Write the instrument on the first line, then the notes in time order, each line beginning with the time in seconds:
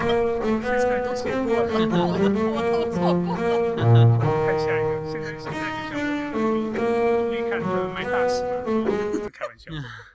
double bass
0.00 A#3
0.43 A3
0.62 B3
1.28 C4
1.48 A#3
1.70 A3
1.91 F3
2.15 G3
2.34 A3
2.54 A#3
2.93 F3
3.36 A#3
3.79 A#2
4.22 D#3
5.51 D#4
5.93 D4
6.33 A3
6.77 A#3
7.62 F#3
8.03 B3
8.65 A3
8.88 G#3